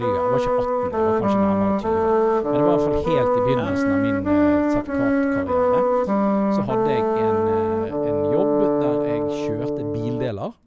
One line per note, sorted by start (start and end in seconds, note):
0.00 0.90 B3
0.91 1.21 A3
1.21 1.82 G3
1.82 2.42 A3
2.42 3.02 D3
3.02 3.62 B3
3.62 4.23 C#4
4.23 4.83 D4
4.87 5.46 C#4
5.46 6.06 B3
6.06 6.66 G3
6.67 7.88 A3
7.88 10.28 D3